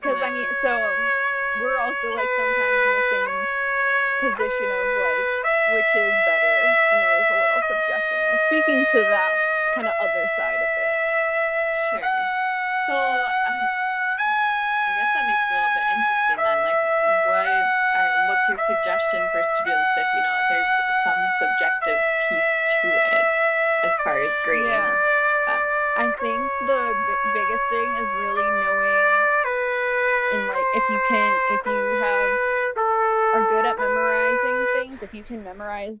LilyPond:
\new Staff \with { instrumentName = "trumpet" } { \time 4/4 \tempo 4 = 55 cis''2 b'4 cis''4 | b'4 e''2 dis''4~ | dis''4 e''2 fis''4~ | fis''4 gis''2 e''4 |
fis''4 e''4 fis''2 | e''2 d''2 | cis''2 d''4 b'4 | c''4 b'4 a'4 b'4 | }